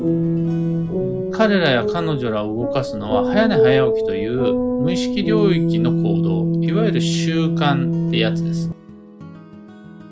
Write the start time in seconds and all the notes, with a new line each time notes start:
0.00 E3
0.92 F#3
1.78 G#3
2.60 C#4
3.09 B3
3.52 A3
4.37 B3
5.22 E3